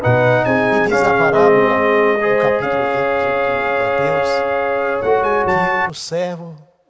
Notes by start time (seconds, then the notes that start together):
0.00 B2 D#4 B4 F#5
0.44 C4 G#4 G#5
0.89 C#4 F5
1.31 G#3 C4 D#5
2.21 G#4 C5
2.61 C#4 C#5 F5
5.01 A3 F#4 F#5
5.21 G#3 G#5
5.45 F#3 A5